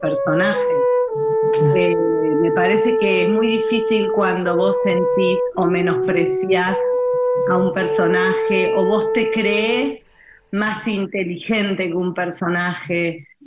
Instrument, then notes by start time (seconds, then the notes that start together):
horn
0.00 C#5
0.54 B4
1.08 A4
4.42 B4
5.55 F#4
6.67 B4
7.77 A4